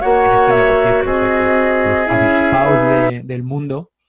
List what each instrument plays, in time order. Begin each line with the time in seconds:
0.00 bassoon A#3, clarinet F#4, oboe C#5, flute F#5
0.50 flute E5
1.04 bassoon C4, oboe G#4, flute D#5
2.05 bassoon C#4, clarinet E4, flute E5
2.62 bassoon B3, clarinet D#4